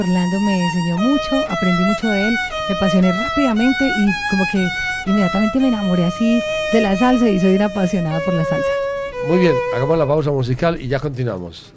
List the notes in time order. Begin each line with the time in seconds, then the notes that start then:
0.00 A#5
0.97 D#5
1.49 E5
2.02 F#5
2.50 D#5
3.02 E5
3.56 F#5
4.06 G#5
4.55 F#5
5.06 E5
5.59 D#5
8.10 C#5
9.12 B4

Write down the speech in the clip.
Orlando me enseñó mucho, aprendí mucho de él, me apasioné rápidamente y como que inmediatamente me enamoré así de la salsa y soy una apasionada por la salsa. Muy bien, hagamos la pausa musical y ya continuamos.